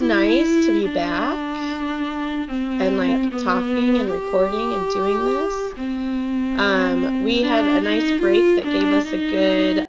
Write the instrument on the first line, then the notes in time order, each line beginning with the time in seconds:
viola
0.00 E4
0.84 D4
2.48 C4
3.31 B3
4.07 G4
5.76 C4
7.43 D4
7.82 D#4
8.19 F4
8.64 D4
9.04 D#4